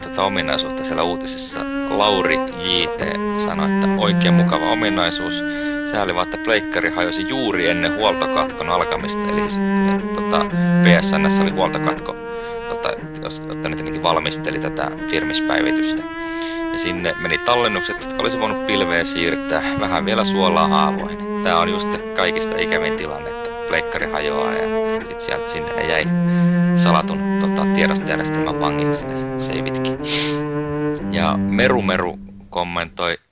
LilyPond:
\new Staff \with { instrumentName = "cello" } { \time 4/4 \tempo 4 = 60 c'4. cis'8 c'8 ais8 gis8 g8 | f8 dis'8 d'4 dis'4. d'8 | c'8 ais8 gis8 g8 gis8 f8 g8 dis8 | ais4 dis2 dis'4 |
e'4 f'4 c'4 cis'4 | g4 gis4 a4 ais4 | a4 ais4 f4 g4 | dis8 d8 c4 d4 g,4 | }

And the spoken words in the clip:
tätä ominaisuutta siellä uutisessa. Lauri J.T. sanoi, että oikein mukava ominaisuus. Sääli vaan, että pleikkari hajosi juuri ennen huoltokatkon alkamista, eli siis eh, tota, PSNS oli huoltokatko, tota, jotta ne tietenkin valmisteli tätä firmispäivitystä. Ja sinne meni tallennukset, jotka olisi voinut pilveä siirtää vähän vielä suolaa haavoihin. Tämä on just se kaikista ikävin tilanne, että pleikkari hajoaa ja sitten sinne ne jäi salatun tota, tiedostojärjestelmän vangiksi ne seivitkin. Ja Meru Meru kommentoi,